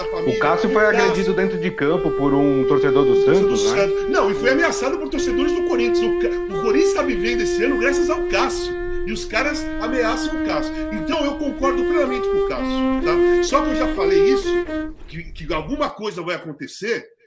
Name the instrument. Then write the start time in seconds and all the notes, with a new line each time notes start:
viola
0.00 A4
1.85 G4
5.16 F4
6.50 G4
6.99 F4
9.30 D#4
11.62 F4
12.06 G4
12.57 C4
13.01 F4
13.50 D#4
13.95 G4
14.42 F4
14.66 D#4